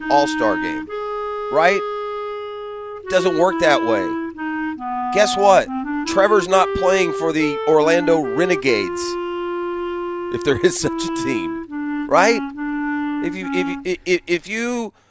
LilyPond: \new Staff \with { instrumentName = "clarinet" } { \time 4/4 \tempo 4 = 139 dis'2 gis'2~ | gis'2. fis'4 | e'2 dis'4 b4~ | b4 c'8 d'8 e'8 f'8 g'4~ |
g'4 a'4 d'4 g'4 | f'1~ | f'4 e'2 d'4 | cis'4 d'2 cis'4 | }